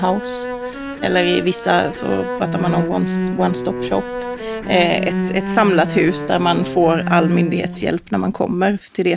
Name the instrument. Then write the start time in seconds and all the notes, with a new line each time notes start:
cello
0.00 B3
0.73 C#4
0.98 D4
1.46 A#3
1.96 B3
2.42 E3
2.91 F#3
3.43 B2
3.90 B3
4.38 A3
4.64 G3
4.89 F#3
5.37 G3
5.61 F3
5.84 E3
6.06 D3
6.30 C3
6.83 F3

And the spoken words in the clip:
house. Eller i vissa så pratar man om one, one stop shop. Eh, ett, ett samlat hus där man får all myndighetshjälp när man kommer till det